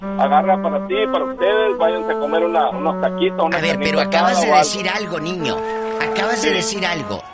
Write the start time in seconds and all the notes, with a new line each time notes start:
0.00 G3
0.90 C4
1.37 B3
1.78 A3
2.69 F#3
3.59 G3
4.46 G#3
5.37 A3
6.72 G#3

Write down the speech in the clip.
agarra para ti, para ustedes, váyanse a comer una, unos taquitos, una A ver, pero acabas de algo. decir algo, niño. Acabas de decir algo.